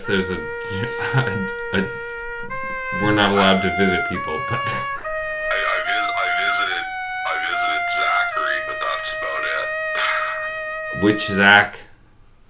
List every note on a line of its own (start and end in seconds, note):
0.03 2.49 A#4
2.49 3.33 C5
3.33 4.14 F5
4.14 4.97 C#5
5.03 5.83 D#5
5.83 6.67 F5
6.69 7.51 F#5
7.51 8.31 F5
8.31 11.64 D#5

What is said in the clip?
there's a, a, we're not allowed to visit people, but I I, vis- I visited I visited Zachary, but that's about it. which Zach?